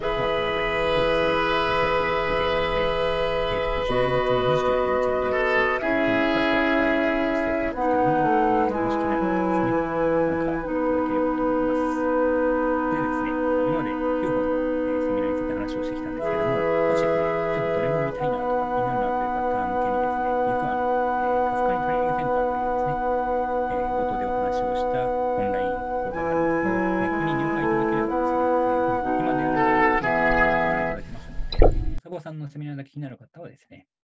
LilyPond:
<<
  \new Staff \with { instrumentName = "flute" } { \time 4/4 \tempo 4 = 62 e''1 | dis''2 e''2 | fis''4 gis''2 fis''4~ | fis''1~ |
fis''8. e''2 fis''4~ fis''16~ | fis''1~ | fis''2. gis''4~ | gis''4 fis''2 e''4 | }
  \new Staff \with { instrumentName = "oboe" } { \time 4/4 b'1~ | b'4. a'8 gis'2 | b'1~ | b'1~ |
b'1~ | b'1~ | b'1~ | b'2~ b'8 a'8 gis'4 | }
  \new Staff \with { instrumentName = "clarinet" } { \time 4/4 gis'1 | fis'2 e'2 | dis'4 e'2 dis'4~ | dis'1~ |
dis'8. gis'2 dis'4~ dis'16~ | dis'1~ | dis'2. e'4~ | e'2 dis'4 b4 | }
  \new Staff \with { instrumentName = "bassoon" } { \time 4/4 e1 | b2 cis'2 | b8 a8 gis8 fis8 e4 b4~ | b1~ |
b8. e2 b4~ b16~ | b1~ | b2. e8 fis8 | gis8 a8 b4 b,4 e4 | }
>>